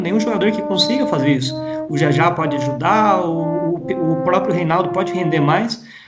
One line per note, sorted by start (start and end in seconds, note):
0.00 1.41 D4
1.41 1.88 D#4
1.88 2.35 F4
2.35 2.80 D4
2.80 3.26 D#4
3.28 3.75 D4
3.77 4.69 C4
4.69 5.62 F4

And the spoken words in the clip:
nenhum jogador que consiga fazer isso. O Jajá pode ajudar, o, o, o, próprio Reinaldo pode render mais,